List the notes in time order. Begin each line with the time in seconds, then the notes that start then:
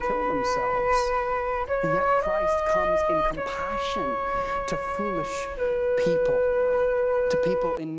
0.00 B4
1.67 C#5
2.21 D#5
3.36 C#5
5.57 B4